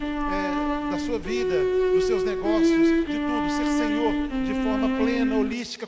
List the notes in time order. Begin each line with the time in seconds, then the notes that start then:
0.00 D4
1.24 F#4
2.44 E4
3.06 D4
4.29 C4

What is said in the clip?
é, da sua vida, dos seus negócios, de tudo, ser Senhor de forma plena, holística,